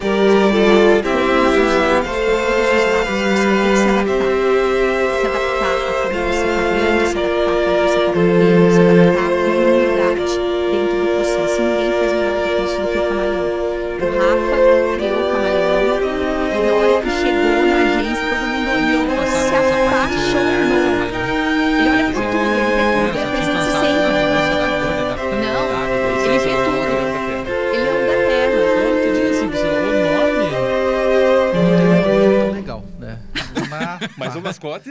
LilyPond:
<<
  \new Staff \with { instrumentName = "violin" } { \time 4/4 \tempo 4 = 59 d''4 e''4 f''2 | e''2 f''4 d''4 | c''2 d''2~ | d''4.~ d''16 c''4 d''4 dis''16~ |
dis''8. f''4 g''4 gis''4~ gis''16~ | gis''8. g''4 gis''4 g''4~ g''16~ | g''8. e''2~ e''16 c''4~ | c''4 d''4 dis''4 d''4 | }
  \new Staff \with { instrumentName = "violin" } { \time 4/4 ais'8 a'8 g'4 c''4 b'4 | c''2. ais'4 | a'4 c''4 ais'2~ | ais'4.~ ais'16 c''4 g'4~ g'16~ |
g'16 c''8 ais'2 c''4 ais'16~ | ais'4.~ ais'16 c''4 d''4~ d''16~ | d''8. c''2~ c''16 a'4~ | a'4 b'4 c''4. b'8 | }
  \new Staff \with { instrumentName = "viola" } { \time 4/4 g'8 f'8 e'4 a'4 g'4~ | g'2 f'2~ | f'1~ | f'2.~ f'8. dis'16~ |
dis'16 gis'8 f'4 dis'2 f'16~ | f'8. dis'2 d'4~ d'16~ | d'8. g'2~ g'16 f'4~ | f'2 g'4 gis'8 g'8 | }
  \new Staff \with { instrumentName = "cello" } { \time 4/4 g4 c'8 b8 a4 g4 | c'4 ais4 a4 ais4 | f4 a4 ais2~ | ais4.~ ais16 a4 b4 c'16~ |
c'8. d'4 dis'4 c'4 d'16~ | d'8. dis'4 gis4 b4~ b16~ | b8. c'2~ c'16 f'4 | dis'4 d'4 c'4 f8 g8 | }
>>